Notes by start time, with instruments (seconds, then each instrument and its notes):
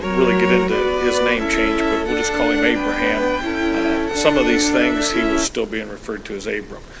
0.00 cello F#3, viola F#4, violin A#4 C#5
0.69 cello B3, violin B4 D5
1.37 cello C#4, viola E4, violin A4 E5
2.05 cello D4, viola D4, violin F#5
2.73 cello B3, violin B4 G5
3.41 cello C#4, viola E4, violin A4
4.06 violin F#5
4.13 cello D4, viola D4
4.79 violin E5
5.11 cello C#4, viola E4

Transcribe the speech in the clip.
really get into his name change, but we'll just call him Abraham. Uh, some of these things he was still being referred to as Abram.